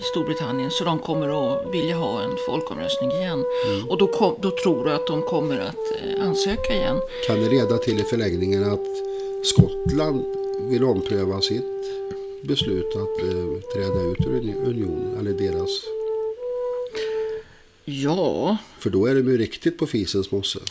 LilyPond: \new Staff \with { instrumentName = "horn" } { \time 4/4 \tempo 4 = 110 b'2 cis''4 b'4~ | b'4 cis''4 b'4 ais'4 | b'2~ b'8 a'8 g'4 | c''4 b'4. a'8 g'4~ |
g'1~ | g'2. a'4~ | a'4 b'4 a'8 g'8 fis'4 | g'4 a'4 b'4 a'4 | }